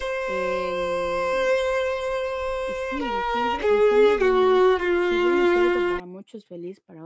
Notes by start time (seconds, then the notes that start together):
0.00 C5
2.99 A#4
3.62 G#4
4.21 F#4
4.79 F4